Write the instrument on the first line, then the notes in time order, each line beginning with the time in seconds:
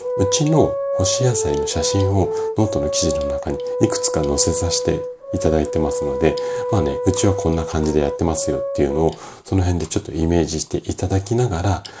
horn
0.00 B4
0.42 C#5
1.28 A4
1.70 B4
2.13 A4
2.58 C#5
3.46 B4
5.20 C#5
5.62 B4
7.77 A#4
7.98 B4
8.22 C#5
8.86 B4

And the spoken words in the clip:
うちの干し野菜の写真をノートの記事の中にいくつか載せさせていただいてますので、まあね、うちはこんな感じでやってますよっていうのを、その辺でちょっとイメージしていただきながら、